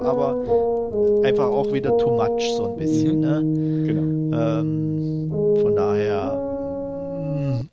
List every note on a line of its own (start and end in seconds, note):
0.00 0.46 B3
0.47 0.91 A#3
0.91 1.83 G#3
1.85 2.77 A#3
2.77 5.30 D#3
5.32 6.21 G#3
6.21 7.60 C#4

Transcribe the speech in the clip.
aber einfach auch wieder too much so ein bisschen. Mhm. Ne? Genau. Ähm, von daher mh, mm,